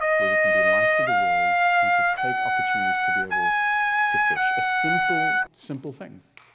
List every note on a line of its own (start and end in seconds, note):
0.00 1.06 D#5
1.06 2.15 F5
2.16 3.25 F#5
3.30 4.35 G#5
4.35 5.44 F#5